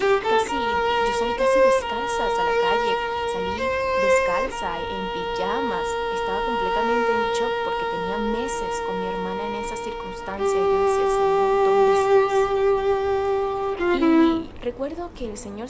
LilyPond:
\new Staff \with { instrumentName = "violin" } { \time 4/4 \tempo 4 = 133 g'8 a'8 ais'2 c''4 | ais'1 | c''2 ais'2~ | ais'1~ |
ais'1~ | ais'2. g'4~ | g'1~ | g'2~ g'8 f'8 e'4 | }